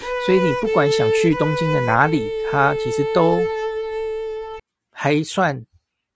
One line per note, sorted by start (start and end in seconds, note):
0.01 0.64 B4
0.64 1.30 A4
1.30 1.96 B4
2.00 4.60 A4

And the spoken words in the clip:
所以你不管想去东京的哪里，它其实都。还算